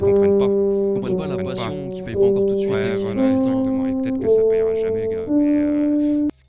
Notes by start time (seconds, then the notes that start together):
0.00 G3
1.06 F#3
2.13 G3
3.14 C4
4.22 A3
5.26 D4